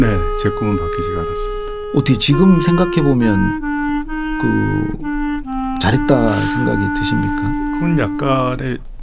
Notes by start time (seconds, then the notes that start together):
0.00 G#4
2.29 F4
3.17 D#4
3.59 D4
4.04 D#4
5.00 D4
5.42 C4
5.86 D4